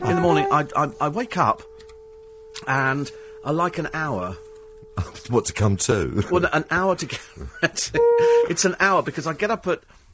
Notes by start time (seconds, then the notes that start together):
0.01 F#4
0.27 G4
0.56 A4
7.93 A#4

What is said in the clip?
In the morning, I, I I wake up, and I like an hour. what to come to? Well, an hour to get ready. It's an hour because I get up at